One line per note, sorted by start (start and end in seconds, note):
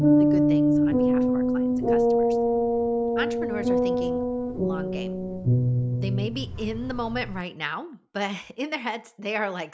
0.00 0.91 D4
0.91 1.82 B3
1.84 3.64 A#3
3.64 4.55 B3
4.58 5.45 F#3
5.45 6.36 B2